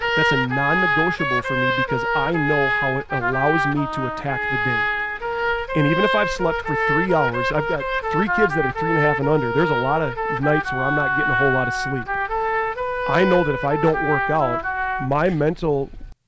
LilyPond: \new Staff \with { instrumentName = "oboe" } { \time 4/4 \tempo 4 = 127 ais'4 gis'4. cis''8 c''4 | ais'4 gis'4. g'16 f'16 g'4 | dis'4 gis'2 ais'4 | c''4. ais'8 a'4 ais'8 c''8 |
ais'8 c''8 a'8 f'8 g'8 a'4 ais'8~ | ais'4. a'8 g'8 fis'4.~ | fis'4. g'8 a'4 b'4~ | b'4 a'8 g'4 e'8 fis'4 | }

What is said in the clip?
That's a non negotiable for me because I know how it allows me to attack the day. And even if I've slept for three hours, I've got three kids that are three and a half and under. There's a lot of nights where I'm not getting a whole lot of sleep. I know that if I don't work out, my mental